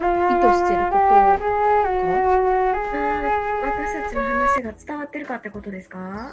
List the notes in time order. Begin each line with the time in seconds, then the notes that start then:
0.00 F4
0.91 G4
1.40 G#4
1.84 F#4
2.73 G#4
4.14 C#5